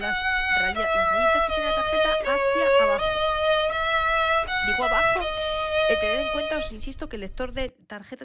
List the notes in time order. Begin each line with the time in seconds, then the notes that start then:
0.00 F#5
0.75 E5
1.48 D#5
2.24 C#5
2.98 D#5
3.71 E5
4.47 F#5
4.81 E5
5.21 D#5